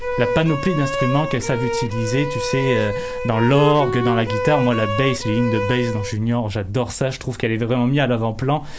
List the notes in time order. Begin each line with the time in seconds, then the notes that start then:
0.00 B4
0.45 C#5
1.41 A#4
1.89 B4
3.30 A#4
3.53 G#4
3.79 F#4
4.25 B4
4.70 C#5
5.21 B4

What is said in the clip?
la panoplie d'instruments qu'elles savent utiliser, tu sais, euh, dans l'orgue, dans la guitare, moi la bass, les lignes de bass dans Junior, j'adore ça, je trouve qu'elle est vraiment mise à l'avant-plan,